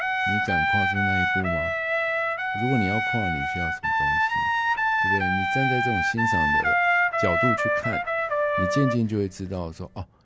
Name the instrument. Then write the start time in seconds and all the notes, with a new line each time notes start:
trumpet
0.00 F#5
0.48 G5
0.95 F#5
1.43 E5
2.37 F#5
3.82 A5
4.29 A#5
4.77 A5
5.20 G5
6.16 A5
6.63 F5
7.11 E5
7.57 D5
7.83 E5
7.92 F5
8.06 E5
8.29 D5